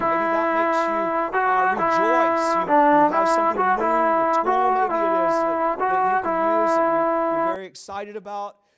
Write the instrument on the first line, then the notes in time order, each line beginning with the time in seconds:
trombone
0.00 E4
1.33 F#4
1.78 E4
2.67 D4
3.11 E4
3.56 F#4
3.79 E4
4.45 F#4
4.89 E4
5.79 F#4
6.23 E4